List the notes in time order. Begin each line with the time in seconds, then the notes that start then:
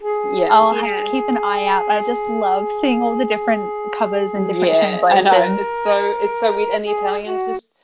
0.00 G#4
5.27 A#4
6.82 G#4
7.23 F#4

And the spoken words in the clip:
Copies. Yeah. I'll have Yeah. to keep an eye out. I just love seeing all the different covers and different yeah, I know. It's so it's so weird. And the Italians just